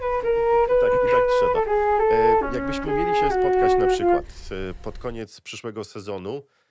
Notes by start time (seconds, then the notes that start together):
0.00 B4
0.23 A#4
0.67 B4
1.54 A4
1.66 G#4
1.99 A4
2.41 C#4
2.86 G#4
3.30 F#4
3.98 F4